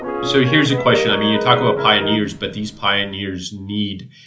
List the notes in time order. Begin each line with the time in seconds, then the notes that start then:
0.00 B3 C#4 F4
0.07 G#4
0.25 C#4
0.44 A#3 G4 C#5
0.64 G#3 B3 G#4 D#5
0.77 E5
0.87 G3 A#3 A#4 D#5
1.10 D#4 C#5
1.33 G#3 B4
1.56 G#4
1.74 C#3 E4 A#4
1.97 D#3 D#4 G4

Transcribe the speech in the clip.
So here's a question. I mean, you talk about pioneers, but these pioneers need